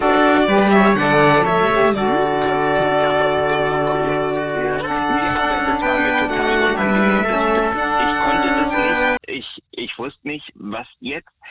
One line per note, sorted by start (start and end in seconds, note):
0.00 0.47 D4
0.00 0.47 F#4
0.00 0.44 A4
0.00 0.70 D5
0.47 0.95 G3
0.47 0.96 G4
0.47 0.72 B4
0.70 0.98 C#5
0.70 0.94 E5
0.95 1.43 D3
0.95 1.70 A4
0.95 1.44 D5
0.95 1.43 F#5
1.44 1.95 A3
1.44 1.92 C#5
1.44 1.94 E5
1.71 1.95 G4
1.94 5.31 D3
1.94 4.83 F#4
1.94 4.35 A4
1.94 4.84 D5
4.35 4.82 F#4
4.82 7.25 D4
4.82 5.79 A4
4.82 5.80 F#5
5.31 5.55 D4
5.56 5.81 C#4
5.80 6.28 B3
5.80 6.28 B4
5.80 6.28 G5
6.28 6.76 A3
6.28 6.77 F#4
6.28 6.76 F#5
6.76 7.23 G3
6.76 7.24 B4
6.76 7.73 E5
7.23 7.71 A3
7.23 7.74 C#4
7.23 8.69 A4
7.74 8.22 D4
7.74 9.17 D4
7.74 8.69 F#5
8.24 8.73 C#4
8.69 9.17 B3
8.69 9.17 B4
8.69 9.17 G5